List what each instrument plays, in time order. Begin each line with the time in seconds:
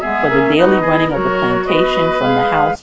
0.00 bassoon G#3, clarinet B3, oboe G#4, flute E5
0.28 bassoon A#3, clarinet C#4
0.55 bassoon B3, clarinet D#4, oboe F#4, flute D#5
0.81 oboe G#4
0.88 clarinet E4
1.09 clarinet F#4, oboe A#4, flute C#5
1.15 bassoon F#3
1.66 bassoon B3, oboe B4, flute D#5
2.20 bassoon G#3, clarinet G#4, flute F5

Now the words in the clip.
for the daily running of the plantation from the house